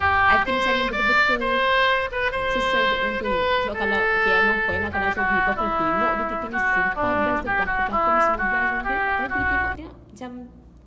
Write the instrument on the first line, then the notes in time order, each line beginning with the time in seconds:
oboe
0.00 G4
0.45 C5
0.92 D5
1.40 C5
2.11 B4
2.31 C5
3.23 B4
3.74 A4
4.92 G4
5.15 F#4
5.56 E4
6.52 F#4
6.95 D4
7.46 G4
7.65 F#4
7.91 E4
8.37 F#4
8.83 G4
9.29 F#4